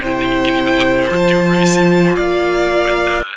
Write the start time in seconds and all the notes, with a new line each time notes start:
0.00 C3 E4 C5 G5
1.09 F3 F4 A5
2.15 A#3 D5 F5